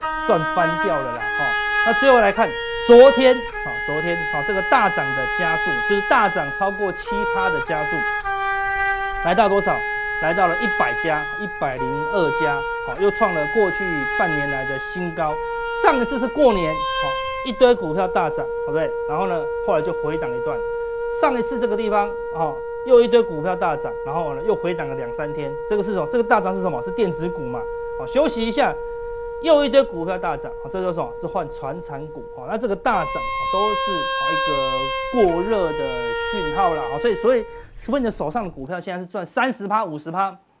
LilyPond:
\new Staff \with { instrumentName = "oboe" } { \time 4/4 \tempo 4 = 51 dis'4 gis'4 ais'4 gis'4~ | gis'2 ais'8 gis'8 g'4 | gis'2 ais'4 gis'4~ | gis'4 ais'4 c''4 ais'4~ |
ais'1~ | ais'1~ | ais'1 | c''2 ais'2 | }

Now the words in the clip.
赚翻掉了啦哈。那最后来看昨天啊，昨天好这个大涨的加速，就是大涨超过七趴的加速，来到多少？来到了一百家，一百零二家，好又创了过去半年来的新高。上一次是过年，好一堆股票大涨，对不对？然后呢，后来就回档一段。上一次这个地方哦，又一堆股票大涨，然后呢又回档了两三天。这个是什么？这个大涨是什么？是电子股嘛？好，休息一下，又一堆股票大涨，啊，这叫什么？是换传产股。哦，那这个大涨啊，都是哦一个过热的讯号啦。哦，所以所以，除非你的手上的股票现在是赚三十趴、五十趴，